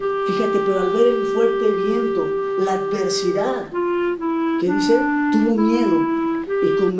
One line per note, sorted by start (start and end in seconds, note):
0.00 3.68 G4
3.71 4.17 F4
4.17 4.63 E4
4.64 5.54 D4
5.54 6.45 E4
6.45 6.91 G4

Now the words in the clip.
fíjate, pero al ver el fuerte viento, la adversidad, ¿qué dice? Tuvo miedo y